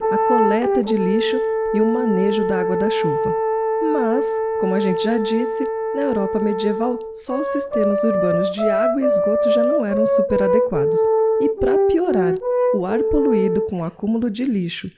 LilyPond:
\new Staff \with { instrumentName = "horn" } { \time 4/4 \tempo 4 = 140 a'4. g'8 a'2~ | a'1~ | a'1~ | a'1~ |
a'4 cis''4 d''2 | e''4 d''2 cis''4 | b'4 a'2 g'4 | fis'4 b'4 a'2 | }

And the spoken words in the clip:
a coleta de lixo e o manejo da água da chuva. Mas, como a gente já disse, na Europa medieval, só os sistemas urbanos de água e esgoto já não eram super adequados. E para piorar, o ar poluído com o acúmulo de lixo,